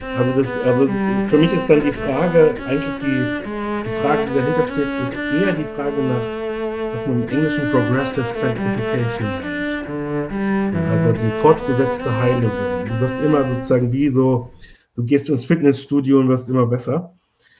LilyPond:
\new Staff \with { instrumentName = "cello" } { \time 4/4 \tempo 4 = 140 c'4 b4 g4 c'4 | a16 b16 a8 b4 cis'4 d'4 | gis4 a4 b4 cis'4 | d'4 a2.~ |
a4 d'4. c'8 ais8 a8 | g8 a8 ais8 c'8 d'4 d4 | g4 e4 a4 b4 | c'4 b4 c'2 | }